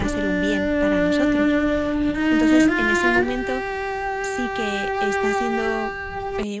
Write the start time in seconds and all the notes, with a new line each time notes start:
0.02 D4
2.14 D#4
2.68 F4
3.21 G4